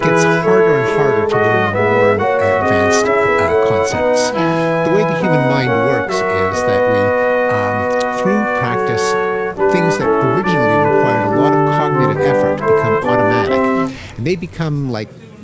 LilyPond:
<<
  \new Staff \with { instrumentName = "trumpet" } { \time 4/4 \tempo 4 = 138 b'4 cis''2 dis''4 | e''4 fis''8 e''8 dis''4 e''4 | fis''2 gis''2 | fis''2 e''4 dis''4~ |
dis''2. d''4 | cis''2 b'4 a'4 | d''4 b'4 a'2 | g'4 c''4 d''4 e''4 | }
  \new Staff \with { instrumentName = "horn" } { \time 4/4 gis'4 a'2. | b'4 cis''4 gis'2 | cis''4 b'2.~ | b'4 cis''4 ais'4 b'4~ |
b'1 | a'2 g'4 e'4 | a'4. g'4. fis'4 | d'4 a'4 g'2 | }
  \new Staff \with { instrumentName = "trombone" } { \time 4/4 e'2. fis'4 | b4 fis'2 e'4~ | e'4 dis'4 e'2 | dis'4 cis'4 fis'2~ |
fis'1~ | fis'2 d'4 cis'4 | d'2.~ d'8 c'8 | b4 e'4 d'4 c'4 | }
  \new Staff \with { instrumentName = "tuba" } { \time 4/4 e4 a4 gis4. fis8 | gis4 ais4 c'4 cis'8 b8 | a4 b4 e2 | b4 ais4 fis4 b4~ |
b1 | fis2 g4 a8 g8 | fis8 d8 g4 d2 | g4 a4 b4 c'4 | }
>>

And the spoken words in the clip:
gets harder and harder to learn the more advanced uh, concepts. Yeah. The way the human mind works is that we, um, through practice, things that originally required a lot of cognitive effort become automatic. Yeah. And they become like